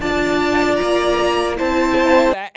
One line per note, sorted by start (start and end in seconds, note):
0.00 0.79 D4
0.00 1.56 F4
0.00 1.56 D5
0.00 0.75 A5
0.75 1.59 A#3
0.75 1.53 A#5
1.56 2.33 C4
1.56 2.33 E4
1.56 2.33 C5
1.56 2.33 A5